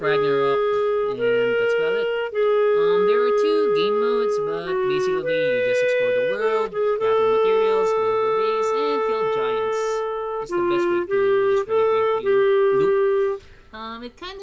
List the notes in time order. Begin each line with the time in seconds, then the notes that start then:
0.00 G#4
1.17 A#4
2.32 G#4
4.63 F#4
5.22 B4
6.38 A4
6.71 G#4
6.98 A4
10.48 F4
11.07 G4
11.66 A4
12.23 G4